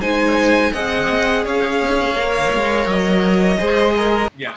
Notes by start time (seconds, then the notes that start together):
0.00 G#3 D#4 C5 G#5
0.72 C4 G#4 D#5 F#5
1.45 C#4 C#5 F5
2.15 A#3 A#4
2.55 G#3
2.86 F#3 D#5
3.58 G#3 G#4 C5
3.96 A#4